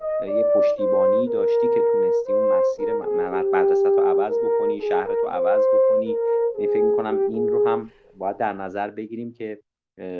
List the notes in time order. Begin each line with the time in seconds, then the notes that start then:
0.00 D#5
0.27 D5
0.77 C5
1.26 A#4
2.25 C5
2.78 A#4
3.02 G#4
3.30 G4
4.28 A#4
4.79 G#4
5.05 A#4
5.32 C5
6.05 A#4
6.54 G#4
7.07 G4
7.33 G#4